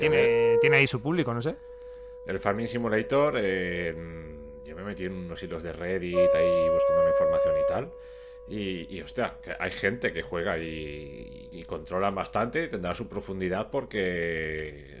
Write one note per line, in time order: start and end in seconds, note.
0.00 0.85 A#4
0.85 6.12 B4
6.12 7.81 C#5
7.81 13.94 B4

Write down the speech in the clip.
tiene, tiene ahí su público, no sé. El Farming Simulator, eh, yo me metí en unos hilos de Reddit ahí buscando una información y tal. Y, y, hostia, que hay gente que juega y, y controlan bastante, tendrá su profundidad porque